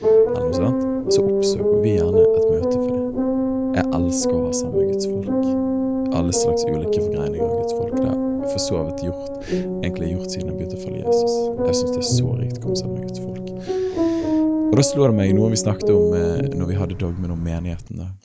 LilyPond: \new Staff \with { instrumentName = "tuba" } { \time 4/4 \tempo 4 = 114 a8 b8 c'4 g4 gis4 | a4 b4 c'2 | b4 g4 c'2 | ais4 gis4 ais4 c'4 |
cis'2 fis2~ | fis4 ais4 b4 b,4 | fis2 fis'8 e'8 dis'4 | cis'4 fis4 gis4 cis4 | }